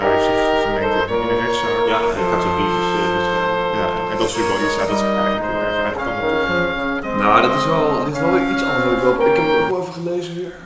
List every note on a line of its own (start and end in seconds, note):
0.00 1.07 D#3
0.00 1.08 D#4
0.00 0.80 G4
0.00 0.80 A#4
0.80 1.07 A4
0.80 1.07 C5
1.07 1.61 A#2
1.07 4.86 F4
1.07 2.14 A#4
1.07 2.15 C#5
1.61 2.15 A#3
2.14 4.30 A4
2.14 4.31 C5
2.21 4.33 F3
4.31 4.60 A#3
4.31 5.40 A#4
4.31 4.85 C#5
4.60 4.87 G#3
4.86 5.38 G3
4.86 5.94 D#4
4.86 5.41 D#5
5.38 5.92 G#3
5.38 9.18 G#4
5.38 5.95 C5
5.94 6.19 C#3
5.94 7.03 C#4
5.94 7.02 F5
6.19 6.47 D#3
6.47 6.74 F3
6.75 7.02 C#3
7.02 8.10 G#3
7.02 8.11 C4
7.02 8.10 D#5
8.10 8.64 C#4
8.10 9.71 C#4
8.10 9.19 F5
8.65 9.17 C4
9.17 9.71 A#3
9.17 9.71 A#4
9.17 9.71 G5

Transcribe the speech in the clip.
Hij heeft zich gemengd in, een- in een rechtszaak. Ja, hij gaat zijn vriendjes eh, beschermen. Ja, en dat is natuurlijk wel iets, ja, dat is eigenlijk heel erg. Eigenlijk kan dat natuurlijk helemaal niet. Nou, dat is wel, ligt wel weer iets anders. Wat ik, wel, ik heb het ook wel even gelezen weer.